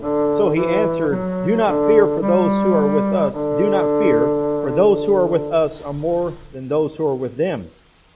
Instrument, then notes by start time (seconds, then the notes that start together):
bassoon
0.00 D3
0.55 E3
1.10 F#3
1.66 D3
2.20 G3
3.32 D3